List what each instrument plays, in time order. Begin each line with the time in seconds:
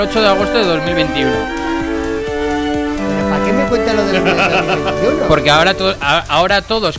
0.00 cello B3, viola D4, violin D5 G5
0.72 cello C4, viola D#4, violin C5
1.15 violin A4
1.47 cello C#4, viola E4, violin A#4
1.85 violin A4
2.22 cello D4, viola D4, violin F#5
2.96 cello G3, violin B4 E5
3.70 cello A3, viola C#4, violin A4
4.07 violin G4
4.44 cello D3, viola A3, violin F#4 D5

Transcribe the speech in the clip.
8 de agosto de 2021. Pero ¿para qué me cuentas lo del 2021? Porque ahora, to- ahora todos,